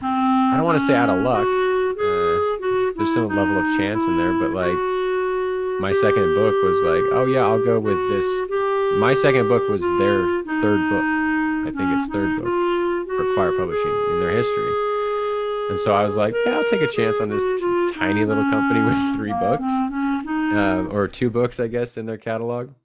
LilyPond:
\new Staff \with { instrumentName = "clarinet" } { \time 4/4 \tempo 4 = 92 c'4 cis'4 fis'4 gis'4 | fis'8 e'8 dis'4 e'4 fis'4~ | fis'4 g'2. | fis'4 g'2 f'4 |
dis'2 cis'8 dis'8 f'4 | fis'4 gis'2.~ | gis'4 ais'4 gis'8 fis'8 f'8 dis'8 | cis'4. ais8 c'8 cis'8 dis'4 | }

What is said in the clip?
I don't want to say out of luck. Uh, there's some level of chance in there, but like my second book was like, oh yeah, I'll go with this. My second book was their third book. I think it's third book for Quoir Publishing in their history. And so I was like, yeah, I'll take a chance on this t- tiny little company with three books, uh, or two books, I guess, in their catalog.